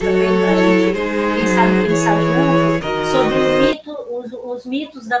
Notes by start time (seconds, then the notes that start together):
0.00 F#3 F#4 A4 C#5
0.47 E4
0.93 G#3 D#4 G#4 C5
1.41 F#3
1.85 E3 E4 C#5
2.81 D#3 F#4 A#4 D#5
3.29 C5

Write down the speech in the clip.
também, para a gente quem sabe pensar junto, sobre o mito, os, os mitos da